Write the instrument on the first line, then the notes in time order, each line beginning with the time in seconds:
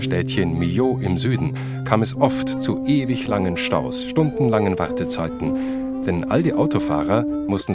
tuba
0.00 C3
2.15 C4
3.25 B3
4.32 A3
4.86 B3
5.42 C4
6.49 D4